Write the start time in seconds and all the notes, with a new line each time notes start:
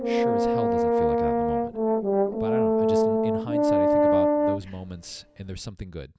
0.00 A#3
1.73 A3
2.02 G3
2.32 A3
3.47 D4